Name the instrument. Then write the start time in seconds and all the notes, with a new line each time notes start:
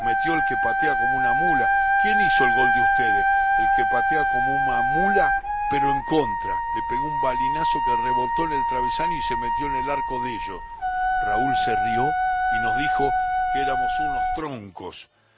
flute
0.00 G5
5.43 G#5
5.99 A#5
10.78 F#5